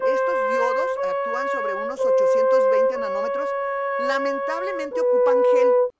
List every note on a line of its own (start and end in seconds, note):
0.00 0.96 C5
0.96 1.94 C#5
1.97 2.93 C5
2.93 4.90 C#5
4.91 5.90 B4